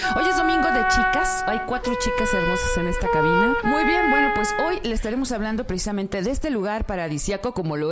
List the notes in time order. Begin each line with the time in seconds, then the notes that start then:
0.00 F#4
1.83 B4
3.03 A#4
3.63 G#4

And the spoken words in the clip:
Hoy es domingo de chicas, hay cuatro chicas hermosas en esta cabina. Muy bien, bueno, pues hoy le estaremos hablando precisamente de este lugar paradisiaco como lo